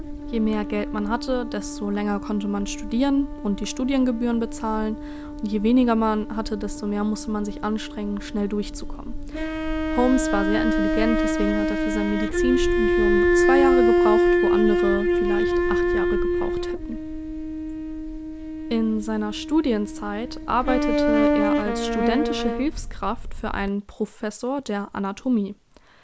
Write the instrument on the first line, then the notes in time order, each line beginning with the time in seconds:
viola
0.00 D4
9.34 D#4
12.33 F4
16.75 D#4
20.65 D4
21.65 A#3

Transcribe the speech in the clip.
Je mehr Geld man hatte, desto länger konnte man studieren und die Studiengebühren bezahlen. Und je weniger man hatte, desto mehr musste man sich anstrengen, schnell durchzukommen. Holmes war sehr intelligent, deswegen hat er für sein Medizinstudium nur zwei Jahre gebraucht, wo andere vielleicht acht Jahre gebraucht hätten. In seiner Studienzeit arbeitete er als studentische Hilfskraft für einen Professor der Anatomie.